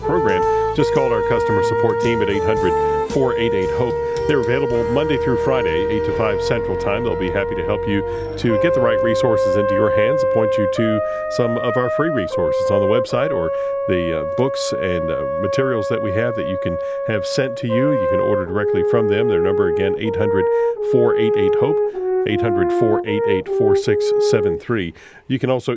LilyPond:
\new Staff \with { instrumentName = "horn" } { \time 4/4 \tempo 4 = 78 a'4 ais'2 a'4 | ais'1~ | ais'2. c''4~ | c''2 dis''2 |
c''4 cis''2.~ | cis''2. c''4 | gis'2 ais'4 gis'4~ | gis'8 fis'8 f'4 ais'8 g'8 gis'4 | }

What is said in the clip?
program, just call our customer support team at 800 488 HOPE. They're available Monday through Friday, 8 to 5 Central Time. They'll be happy to help you to get the right resources into your hands, point you to some of our free resources on the website or the uh, books and uh, materials that we have that you can have sent to you. You can order directly from them. Their number again, 800 488 HOPE. 800 488 4673. You can also